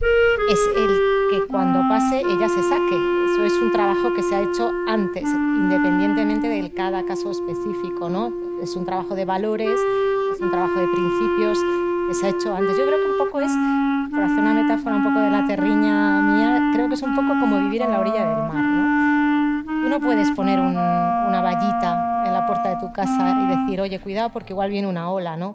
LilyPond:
\new Staff \with { instrumentName = "clarinet" } { \time 4/4 \tempo 4 = 81 ais'8 gis'8 g'4 c'4 f'4~ | f'2. d'4~ | d'4 f'2.~ | f'4 g'4 f'2~ |
f'4 g'4 cis'4 d'4 | cis'4 d'2 cis'4 | a4 d'4. dis'8 d'8 c'8 | ais2. c'4 | }